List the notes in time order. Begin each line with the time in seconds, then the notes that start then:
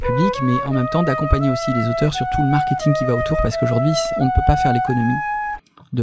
0.02 B4
0.33 C#5
0.70 D#5
1.40 E5
2.12 F#5
2.79 D#5
3.50 E5
4.20 F#5
4.86 G#5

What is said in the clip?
public, mais en même temps d'accompagner aussi les auteurs sur tout le marketing qui va autour, parce qu'aujourd'hui, on ne peut pas faire l'économie de